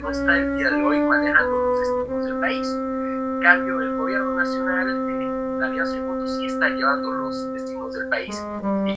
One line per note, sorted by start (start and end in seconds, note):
0.00 0.68 C#4
0.68 1.36 D4
1.36 2.05 B3
2.06 8.26 C4
8.26 8.61 G#3
8.61 8.95 G3